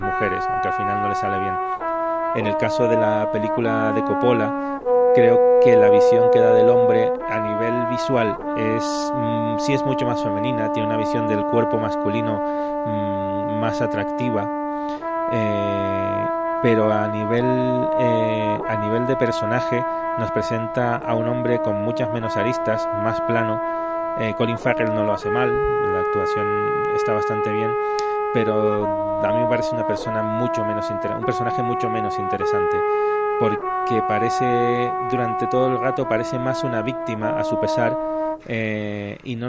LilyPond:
\new Staff \with { instrumentName = "trombone" } { \time 4/4 \tempo 4 = 50 fis'4. e'8 dis'4 cis'4 | b2 e'4 d'4~ | d'1~ | d'8 e'2 dis'4 e'8~ |
e'4. dis'4 e'4.~ | e'8 dis'8 gis'2. | dis'4 e'4 fis'4 gis'4 | fis'2 e'4 dis'4 | }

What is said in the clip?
mujeres, aunque al final no le sale bien. En el caso de la película de Coppola, creo que la visión que da del hombre a nivel visual es mm, sí es mucho más femenina, tiene una visión del cuerpo masculino mm, más atractiva, eh, pero a nivel eh, a nivel de personaje nos presenta a un hombre con muchas menos aristas, más plano. Eh, Colin Farrell no lo hace mal, la actuación está bastante bien, pero a mí me parece una persona mucho menos un personaje mucho menos interesante porque parece durante todo el rato parece más una víctima a su pesar eh, y no